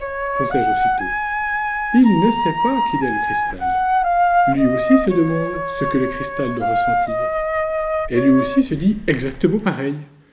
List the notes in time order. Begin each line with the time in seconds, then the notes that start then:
0.00 C#5
0.50 F#5
0.98 G#5
2.03 A#5
3.01 G#5
3.58 F#5
4.03 F5
4.56 D#5
5.09 C#5
6.60 F5
7.06 D#5
8.14 C#5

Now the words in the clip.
pensai-je aussitôt. Il ne sait pas qu'il est le cristal. Lui aussi se demande ce que le cristal doit ressentir. Et lui aussi se dit exactement pareil.